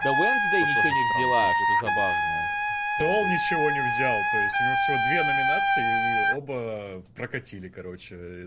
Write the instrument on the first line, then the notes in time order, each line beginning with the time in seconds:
trumpet
0.00 G#5
0.90 A#5
1.85 G#5
4.52 G5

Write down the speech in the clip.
Да Wednesday ничего не взяла, что забавно. Тролл ничего не взял, то есть у него всего две номинации, и оба прокатили, короче.